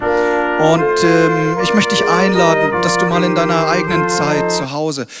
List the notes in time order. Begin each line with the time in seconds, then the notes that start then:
0.00 A#3 D4 F4 A#4
0.75 A3 F4 C5
1.53 A#3 A#4 D5
1.96 G#3
2.33 G3 D#4 D#5
2.71 F3 F4 D5
3.10 D#3 G4 C5
3.86 F3 F4 A4
4.25 D#4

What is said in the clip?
Und ähm, ich möchte dich einladen, dass du mal in deiner eigenen Zeit zu Hause,